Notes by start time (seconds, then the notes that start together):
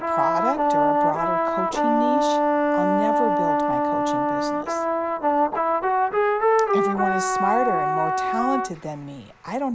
0.00 E4
0.56 D4
1.15 E4
1.74 D4
4.65 E4
5.21 D4
5.55 E4
5.82 F#4
6.12 G#4
6.40 A4
6.66 G4
6.97 F#4